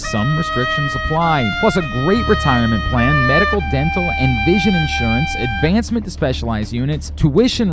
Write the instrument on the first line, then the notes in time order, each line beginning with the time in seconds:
oboe
0.03 D#5
1.20 F5
1.79 D#5
2.96 D5
3.59 G5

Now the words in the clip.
Some restrictions apply. Plus a great retirement plan, medical, dental, and vision insurance, advancement to specialized units, tuition